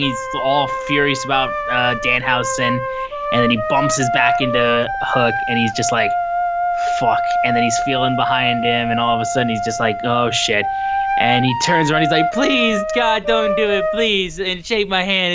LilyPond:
\new Staff \with { instrumentName = "flute" } { \time 4/4 \tempo 4 = 136 c''2. d''4~ | d''4 c''2 d''4 | dis''4 f''4 d''4 g''4~ | g''4 f''2.~ |
f''1~ | f''1 | g''2 ais''4 f''4 | dis''2 d''4 dis''4 | }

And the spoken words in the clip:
He's all furious about uh, Danhausen. And then he bumps his back into Hook and he's just like, fuck. And then he's feeling behind him, and all of a sudden he's just like, oh shit. And he turns around, he's like, please, God, don't do it, please. And shake my hand.